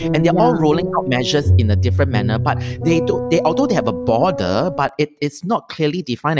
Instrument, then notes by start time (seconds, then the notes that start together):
tuba
0.00 E3
0.70 F#3
1.43 F#2
2.12 B2
2.81 B3
4.18 C#4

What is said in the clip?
And they're all Yeah. rolling out measures in a different manner. But they do, they although they have a border, but it is not clearly defined,